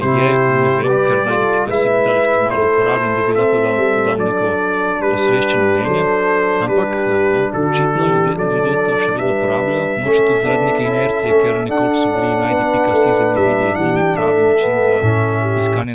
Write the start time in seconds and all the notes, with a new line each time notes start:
0.00 C3 E4 G4 C5
0.80 G3 B4 D5
0.88 G4
1.26 F4 A4
1.66 G#3 E4 B4 E5
2.49 A3 A4 C5
3.34 C4 E5
3.76 G3
4.17 F#3 D4 D5
5.00 G3 G4 B4
5.83 F#3 A4 C5
6.67 G3 G4 B4
7.53 D3 F#4 A4
7.93 E3 G4
8.34 F#3 A4 D5
9.18 G3 B4 E5
10.02 A3 C#4 A4
10.42 B3 D4
10.82 C#4 E4
11.26 A3 C#4
11.67 D4 F#5
12.10 C#4
12.49 B3 B4
12.92 A3
13.36 G3 E5
13.75 E3 G4 F#5
13.96 G5
14.16 A3 A4 E5
14.59 B3
15.01 A2 C#4
15.41 G4